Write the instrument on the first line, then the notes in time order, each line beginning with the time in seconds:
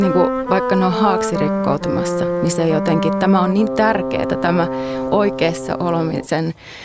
bassoon
0.00 C4
0.45 B3
0.89 A3
1.32 G3
1.80 F3
2.68 G3
3.55 C3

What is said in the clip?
niin kuin, vaikka ne on haaksi rikkoutumassa, niin se jotenkin, tämä on niin tärkeää, tämä oikeassa olemisen